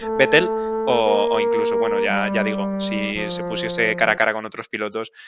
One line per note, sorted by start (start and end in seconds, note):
0.00 1.03 A3
1.03 2.08 A#3
2.08 3.13 G3
3.14 4.18 F3